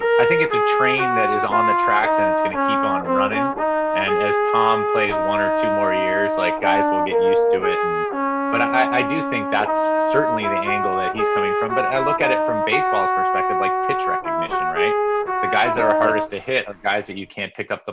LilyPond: \new Staff \with { instrumentName = "trombone" } { \time 4/4 \tempo 4 = 118 ais'4 gis'4 fis'4 f'4 | dis'4 cis'4 c'8 cis'8 dis'4 | gis'2 dis'2~ | dis'4 d'4 ais4 gis'4 |
cis'2. dis'4~ | dis'8 e'8 fis'4 gis'4 fis'8 e'8 | dis'4 fis'2. | e'8 fis'8 gis'4 fis'8. e'16 dis'4 | }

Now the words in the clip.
I think it's a train that is on the tracks and it's going to keep on running. And as Tom plays one or two more years, like guys will get used to it. And but I, I do think that's certainly the angle that he's coming from. But I look at it from baseball's perspective, like pitch recognition, right? The guys that are hardest to hit are guys that you can't pick up the